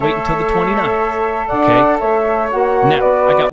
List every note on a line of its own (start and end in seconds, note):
0.00 1.48 A3
0.00 2.48 A4
0.00 1.47 C#5
0.00 1.48 E5
1.47 2.01 D4
1.47 1.97 D5
1.47 1.98 F#5
1.99 2.51 A3
1.99 2.98 C#5
1.99 2.49 E5
2.49 3.01 A#3
2.49 3.49 F#4
2.49 3.00 F#5
2.98 3.49 B3
2.98 3.48 B4
2.98 3.49 D5